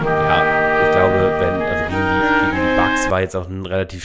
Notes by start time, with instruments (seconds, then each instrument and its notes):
0.00 double bass D#3, viola A#3, oboe G4, clarinet D#5
1.58 oboe G#4
1.88 double bass D#4, viola D#4, oboe A#4, clarinet G5
2.20 double bass D4
2.51 double bass C4, oboe C5, clarinet G#5